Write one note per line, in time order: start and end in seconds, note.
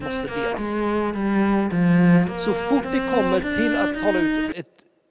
0.00 0.28 C4
0.28 0.56 A#3
0.57 1.13 G#3
1.13 1.70 G3
1.71 2.27 F3
2.27 2.83 A#3
2.83 3.40 C4
3.42 3.94 D4
3.94 4.51 D#4